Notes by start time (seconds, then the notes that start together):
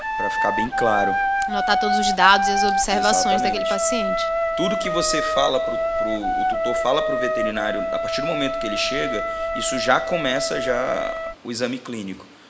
0.00 A5
0.71 G5
1.48 F#5
2.18 G5
2.88 F#5
3.53 E5
4.83 D#5
5.52 E5
6.20 F#5
6.52 E5
6.84 D#5
7.53 E5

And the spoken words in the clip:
para ficar bem claro. Anotar todos os dados e as observações Exatamente. daquele paciente tudo que você fala para o tutor fala para o veterinário a partir do momento que ele chega isso já começa já o exame clínico